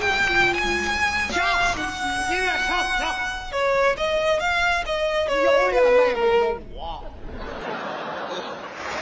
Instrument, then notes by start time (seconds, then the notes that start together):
violin
0.00 G5
0.53 G#5
1.31 F5
1.76 F#5
3.52 C#5
3.97 D#5
4.40 F5
4.86 D#5
5.27 C#5
5.72 B4
6.14 A#4